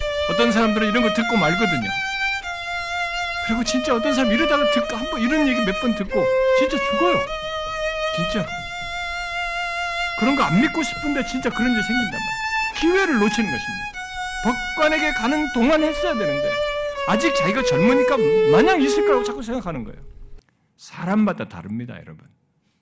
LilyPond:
\new Staff \with { instrumentName = "violin" } { \time 4/4 \tempo 4 = 99 d''4 dis''4 f''4 g''4 | f''2 dis''4 d''4 | dis''2 c''4 cis''4 | dis''2 f''2~ |
f''2. fis''4 | a''4 gis''2 fis''4~ | fis''2 d''2 | cis''4 b'4 a'4 gis'4 | }